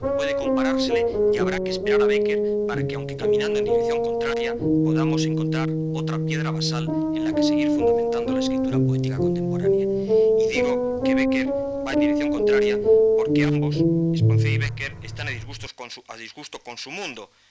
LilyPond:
\new Staff \with { instrumentName = "tuba" } { \time 4/4 \tempo 4 = 131 cis'4 c'4 ais8 gis8 fis4 | gis2 cis4 gis4 | ais2 dis2~ | dis2. dis'4 |
d'4 ais4 c'4 c4 | f4 g4 a4 b4 | c'4 cis'4 d'4 gis4 | a4 d4 e4 a,4 | }